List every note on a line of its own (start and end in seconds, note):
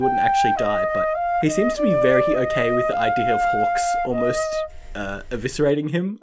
0.00 0.56 G5
0.56 1.14 D#5
1.14 1.43 F5
1.46 1.75 D#5
1.76 2.34 D5
2.34 2.92 D#5
2.92 4.09 F5
4.10 4.69 D#5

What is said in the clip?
wouldn't actually die, but he seems to be very okay with the idea of hawks almost uh, eviscerating him.